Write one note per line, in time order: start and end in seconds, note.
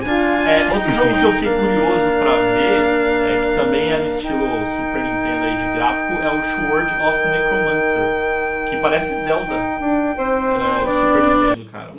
0.00 0.74 D4
0.00 0.70 G#5
0.07 0.75 F4
0.07 0.76 F4
0.72 1.44 D#4
0.72 10.17 A#4
0.72 1.42 G5
1.43 4.22 A#3
1.43 4.23 D4
1.43 4.22 F5
4.22 7.01 D#4
4.22 10.86 D#4
4.22 11.54 G5
7.02 9.46 D#3
9.46 9.80 D#4
9.80 10.15 D4
10.17 10.81 C4
10.17 10.86 C5
10.81 11.51 B3
10.81 11.54 D4
10.81 11.54 D5